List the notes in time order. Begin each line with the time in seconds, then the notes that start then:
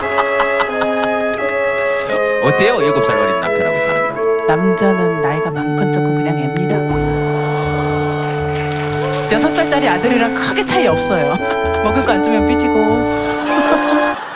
0.00 C#4 G#4 C#5 E5
0.67 C4 D#5 G#5
1.37 C#4 C#5 E5
2.07 G#3 C5 D#5
2.43 F#4
2.75 A3 E4 C#5
3.42 G#3 B4 E5
4.13 A3 A4 C#5
5.49 D3 D4 F#5
9.30 D4
10.03 C4
10.66 B3 B4 G5
11.37 C#4 E4 A4
12.05 D4 F#5
13.46 F4 D5 G#5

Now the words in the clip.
어때요? 일곱 살 어린 남편하고 사는 건? 남자는 나이가 많건 적건 그냥 애입니다. 여섯 살짜리 아들이랑 크게 차이 없어요. 먹을 거 안 주면 삐지고.